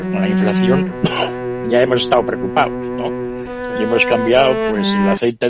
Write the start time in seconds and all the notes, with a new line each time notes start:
0.00 F#3
0.89 B2
3.46 B3
4.34 A3
4.74 G3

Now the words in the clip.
con la inflación ya hemos estado preocupados, ¿no? Y hemos cambiado, pues, el aceite